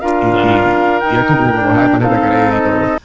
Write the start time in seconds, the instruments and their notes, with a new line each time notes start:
0.00 bassoon D4, clarinet F4, oboe A#4, flute F5
0.99 clarinet D#4, bassoon D#4, flute G5
1.50 clarinet D4, bassoon D4
2.00 bassoon C4, clarinet D#4, oboe A4, flute F5
2.51 flute D#5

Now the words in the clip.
Y, Claro. y, y es como que coge la tarjeta de crédito